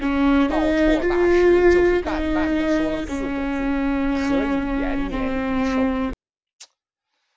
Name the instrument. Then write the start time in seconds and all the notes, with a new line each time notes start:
viola
0.00 C#4
0.49 D#4
1.01 F4
2.04 D#4
3.08 C#4
5.10 C4